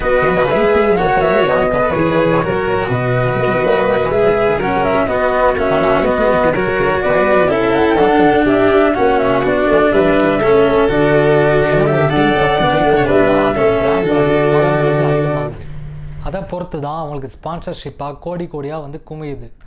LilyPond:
<<
  \new Staff \with { instrumentName = "flute" } { \time 4/4 \tempo 4 = 124 dis''4 e''4 fis''8 e''8 dis''4 | cis''2 dis''2~ | dis''8 e''4 fis''8 e''8 dis''4 e''8~ | e''8 dis''4 cis''4 d''4 e''8 |
fis''16 g''16 fis''4 e''4 fis''8 e''8 d''8~ | d''8 e''2 d''4.~ | d''8 e''8 fis''2 e''4~ | e''4 d''2. | }
  \new Staff \with { instrumentName = "violin" } { \time 4/4 b'2 cis''4. b'8~ | b'4 ais'4 b'2~ | b'4. ais'4 fis'4.~ | fis'4. ais'4 b'4 a'8~ |
a'4. g'4 fis'4.~ | fis'8 b'4 a'2~ a'8~ | a'4 d''4.~ d''16 cis''16 b'4 | a'1 | }
  \new Staff \with { instrumentName = "cello" } { \time 4/4 fis'4 gis'4 fis'4. gis'16 a'16 | gis'4 fis'2.~ | fis'8 gis'4 cis'4 b4 cis'8~ | cis'8 b4 fis'2 e'8~ |
e'8 d'2 cis'4 d'8~ | d'4. cis'4 fis'4.~ | fis'8 g'8 a'4 d'2 | cis'4 fis'2. | }
  \new Staff \with { instrumentName = "tuba" } { \time 4/4 b4 gis4 ais4 b4 | e4 fis4 b,4 b8 ais8~ | ais8 gis4 fis4 b4 ais8~ | ais8 b4 fis4 b4 cis'8~ |
cis'8 d'2 ais4 b8 | a8 g4 a4 d4.~ | d4 d'8 cis'8 b8 a8 g4 | a4 d2. | }
>>